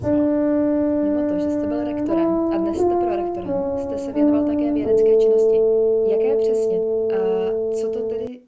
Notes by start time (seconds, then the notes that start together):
0.03 D4
2.07 E4
2.77 F4
3.45 C#4
4.13 D4
4.83 A3